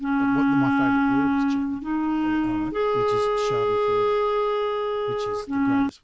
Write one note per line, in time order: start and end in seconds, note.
0.00 1.81 C#4
1.81 2.71 D#4
2.71 5.44 G#4
5.47 5.89 C#4